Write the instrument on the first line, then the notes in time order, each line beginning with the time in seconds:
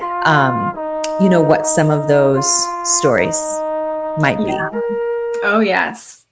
trombone
0.00 F4
0.74 D#4
2.35 F4
3.14 D#4
4.72 A#4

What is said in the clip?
um, you know, what some of those stories might be. Yeah. Oh yes.